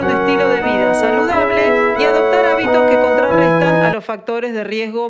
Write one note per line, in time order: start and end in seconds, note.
0.00 0.63 F#3
0.00 0.61 C#4
0.00 0.65 A#4
0.00 1.31 F#5
0.61 1.29 B3
0.61 1.27 D#4
0.61 0.98 B4
0.98 1.31 A4
1.29 1.66 C#4
1.29 2.61 E4
1.29 1.97 G#4
1.29 1.95 E5
1.66 1.96 B3
1.95 2.62 A3
1.95 2.61 C#5
1.95 3.27 F#5
2.61 3.28 B3
2.61 3.28 D#4
2.61 3.93 B4
3.28 3.93 E3
3.28 3.61 E4
3.28 3.93 G#5
3.65 3.93 D#4